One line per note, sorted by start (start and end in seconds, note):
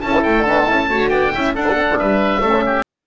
0.00 0.24 C#4
0.00 0.45 E4
0.00 0.90 A4
0.00 0.22 A5
0.23 0.47 A3
0.23 0.44 G5
0.44 0.69 B3
0.44 0.65 D4
0.44 1.09 A5
0.65 0.89 C#4
0.65 0.87 E4
0.89 1.10 A3
0.89 1.33 F#4
0.89 1.09 C#5
1.09 1.32 B3
1.09 1.31 D5
1.09 1.52 G5
1.33 1.56 C#4
1.33 1.55 E4
1.33 1.54 E5
1.54 2.42 D4
1.54 2.00 D4
1.54 1.98 A4
1.54 1.98 F#5
1.98 2.41 G3
1.98 2.41 B4
1.98 2.82 E5
2.41 2.82 A3
2.41 2.82 C#4
2.41 2.63 A4
2.66 2.82 G4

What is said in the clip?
Football is over, or